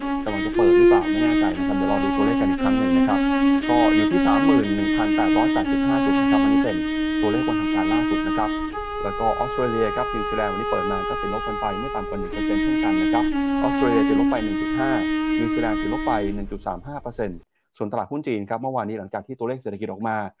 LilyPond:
\new Staff \with { instrumentName = "viola" } { \time 4/4 \tempo 4 = 117 cis'8 dis'8 f'4 dis'4 cis'4~ | cis'4 c'4 cis'4 dis'4 | cis'4 dis'2 cis'4~ | cis'4 dis'2.~ |
dis'4 gis'2.~ | gis'1 | dis'2 cis'2 | dis'1 | }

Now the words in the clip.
กำลังจะเปิดหรือเปล่าไม่แน่ใจนะครับเดี๋ยวรอดูตัวเลขกันอีกครั้งหนึ่งนะครับ ก็อยู่ที่ 31,885 จุดนะครับวันนี้เป็น ตัวเลขวันทำการล่าสุดนะครับ แล้วก็ออสเตรเลียครับนิวซีแลนด์วันนี้เปิดมาก็ติดลบกันไปไม่ต่ำกว่า 1%เช่นกันนะครับ ออสเตรเลียติดลบไป 1.5 นิวซีแลนด์ติดลบไป 1.35%ส่วนตลาดหุ้นจีนครับเมื่อวานนี้หลังจากที่ตัวเลขเศรษฐกิจออกมา